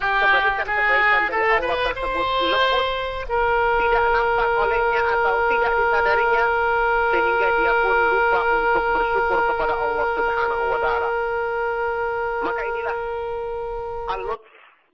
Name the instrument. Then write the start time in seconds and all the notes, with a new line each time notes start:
oboe
0.00 G4
0.66 G#4
1.31 A4
1.61 B4
1.95 C5
3.28 A#4